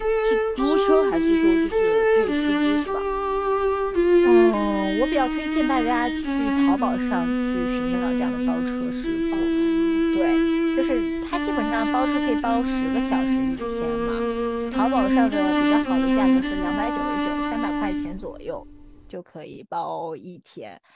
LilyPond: \new Staff \with { instrumentName = "viola" } { \time 4/4 \tempo 4 = 106 a'4 g'4 e'4 a'4 | d'4 g'2 f'4 | dis'2. cis'4 | b1 |
e'1 | d'2 c'2 | ais2 c'4 d'4 | c'4 d'2. | }